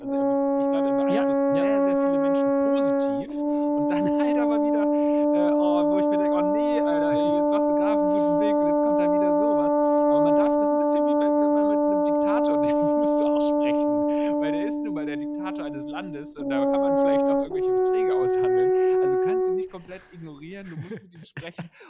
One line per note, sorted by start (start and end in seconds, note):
0.00 3.27 C#4
3.28 16.37 D4
16.38 17.47 C#4
17.50 19.68 F#4